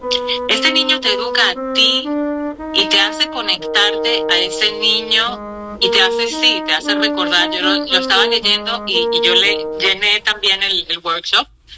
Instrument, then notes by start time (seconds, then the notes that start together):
bassoon
0.00 B3
0.50 C4
1.01 B3
1.54 C4
2.03 D4
2.58 D#4
3.58 D#3
5.26 G#3
5.80 A#3
6.30 D#4
6.83 D4
7.36 D#4
7.60 D4
7.89 C4
8.13 A#3
8.42 G#3
8.91 A#3
9.42 D#3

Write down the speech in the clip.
Este niño te educa a ti y te hace conectarte a ese niño y te hace, sí, te hace recordar. Yo lo, estaba leyendo y, yo le llené también el, workshop,